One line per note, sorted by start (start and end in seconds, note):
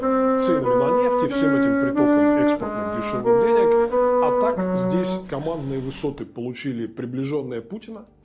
0.00 0.62 C4
0.62 1.27 B3
1.29 1.94 C#4
1.94 2.59 D4
2.59 3.23 G#3
3.23 3.88 A#3
3.89 4.54 B3
4.56 5.21 F#3